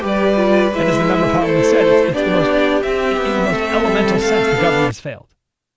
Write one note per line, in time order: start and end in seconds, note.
0.00 0.72 G3
0.00 0.35 G4
0.00 1.40 B4
0.00 0.74 D5
0.36 0.71 F4
0.72 1.41 G#3
0.72 2.13 E4
0.72 1.44 E5
1.40 2.12 A3
1.40 2.10 A4
1.47 2.13 C5
2.12 2.82 B3
2.12 2.82 D4
2.12 3.51 G4
2.12 2.82 D5
2.82 4.56 C4
2.82 3.16 C4
2.82 4.20 E5
3.16 3.50 B3
3.50 3.85 A3
3.50 4.91 A4
3.86 4.21 G3
4.20 4.55 A3
4.20 4.90 F5
4.55 4.90 B3
4.55 4.91 D4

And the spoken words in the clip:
And as the member of parliament said, it's it's the most in the most elemental sense the government has failed.